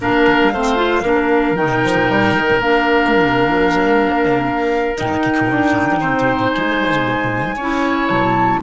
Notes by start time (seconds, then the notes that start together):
0.01 A#3 D4 A#4 F5
0.52 A3 C4 C5
0.76 F4
1.02 A#3 D4 A#4
1.56 D#3 D#4 G5
1.83 F3
2.09 G3
2.36 D#3
2.59 A#3 D4 F5
4.95 D#4 G5
5.50 D4
5.99 C4 C5
6.50 G#3 G#5
7.55 C#4 E4 C#5
8.08 F#3 A5